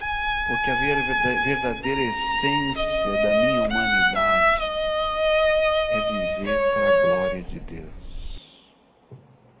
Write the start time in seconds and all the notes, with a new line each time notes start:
0.00 G#5
1.83 A#5
2.75 D#5
3.70 F#5
4.15 E5
4.58 D#5
6.45 C#5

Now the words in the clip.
Porque a verdadeira essência da minha humanidade é viver para a glória de Deus.